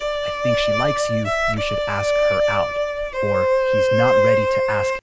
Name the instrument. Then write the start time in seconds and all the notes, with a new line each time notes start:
violin
0.00 D5
1.24 E5
1.56 D5
3.12 C5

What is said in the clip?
I think she likes you, you should ask her out. Or he's not ready to ask